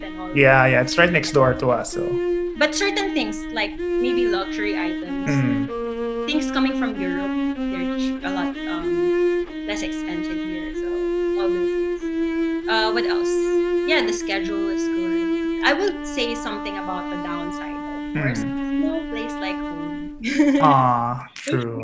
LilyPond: \new Staff \with { instrumentName = "viola" } { \time 4/4 \tempo 4 = 95 dis'2. f'4 | dis'2 f'4 dis'4 | cis'4 ais4 c'4 cis'4 | c'4 cis'8 dis'8 f'4 dis'4~ |
dis'4 f'2 e'4 | f'2~ f'8 e'4.~ | e'4 d'2.~ | d'4 cis'4 d'2 | }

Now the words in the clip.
And all. yeah, yeah. It's right next door to us. So. But certain things like maybe luxury items, Mm. things coming from Europe, they're a lot um, less expensive here. So all those things. Uh, what else? Yeah, the schedule is good. I will say something about the downside, though. Of course, Mm. no place like home. Ah, true.